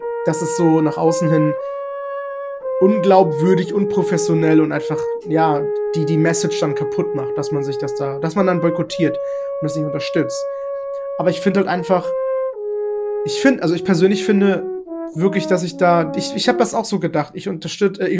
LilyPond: \new Staff \with { instrumentName = "horn" } { \time 4/4 \tempo 4 = 115 ais'2 c''4 cis''4~ | cis''4 c''4 ais'4 gis'4~ | gis'4 ais'4 gis'2~ | gis'1 |
c''4 cis''2.~ | cis''2~ cis''8 ais'8 c''4 | gis'2 fis'2~ | fis'8 e'8 dis'4 cis'4. f'8 | }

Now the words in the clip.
das ist so nach außen hin unglaubwürdig, unprofessionell und einfach, ja, die die Message dann kaputt macht, dass man sich das da, dass man dann boykottiert und das nicht unterstützt. Aber ich finde halt einfach, ich finde, also ich persönlich finde wirklich, dass ich da, ich, ich habe das auch so gedacht, ich, unterstütze, äh, ich,